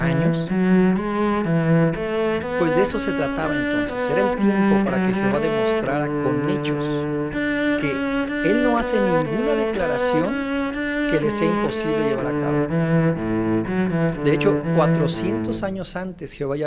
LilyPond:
\new Staff \with { instrumentName = "cello" } { \time 4/4 \tempo 4 = 123 e4 fis4 gis4 e4 | a4 b4 cis'4 d'4 | b4 g4 fis8 g8 a4 | d2. d'4 |
cis'4 d'4 b4 a4 | b4 cis'4 d'4 gis4 | a4 d4 e4 a,4 | fis8 e8 d4 e4 a,4 | }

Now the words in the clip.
años? Pues de eso se trataba entonces. Era el tiempo para que Jehová demostrara con hechos que Él no hace ninguna declaración que le sea imposible llevar a cabo. De hecho, 400 años antes Jehová ya